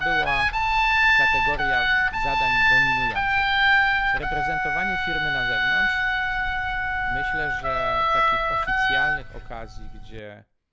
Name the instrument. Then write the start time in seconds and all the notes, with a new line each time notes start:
oboe
0.00 F#5
0.25 G#5
0.52 A5
1.58 F#5
2.12 A5
3.15 G5
4.21 F#5
7.63 E5
8.66 F#5